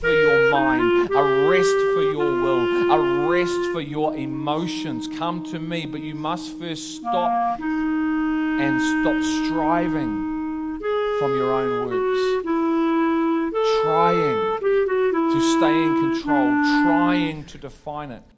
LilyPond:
\new Staff \with { instrumentName = "clarinet" } { \time 4/4 \tempo 4 = 111 ais'4 dis'8 f'8 g'2 | f'2. dis'4~ | dis'1~ | dis'4 ais4 dis'2~ |
dis'1 | gis'2 fis'4 e'4~ | e'4 a'2 g'8 fis'8 | e'2 d'2 | }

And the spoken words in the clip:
for your mind, a rest for your will, a rest for your emotions. Come to me, but you must first stop and stop striving from your own works, trying to stay in control, trying to define it.